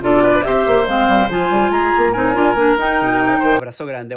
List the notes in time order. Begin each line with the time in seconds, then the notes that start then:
0.00 D4 F4 A4 D5
0.23 B4
0.43 C4 G4 C5 E5
0.66 A#3
0.86 G#3 C4 F5
1.08 G3
1.29 F3 F4 G#5
1.50 G3
1.70 G#3 G#4 A#5
1.97 A#3
2.12 C4 D#4 A#4 G#5
2.34 D4 F4
2.54 A#3 D4
2.77 D#4 G5
3.39 D#3 C5